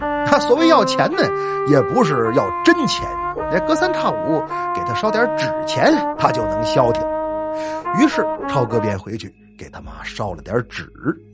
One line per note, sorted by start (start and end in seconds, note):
0.00 0.55 D4
0.56 1.12 C4
1.12 2.24 G4
2.24 3.36 F4
3.38 4.49 D#4
4.49 5.04 F4
5.04 5.88 D#4
5.90 6.16 D4
6.16 7.84 D#4
7.84 8.11 F4
8.11 8.39 D#4
8.41 8.69 C#4
8.70 8.96 D#4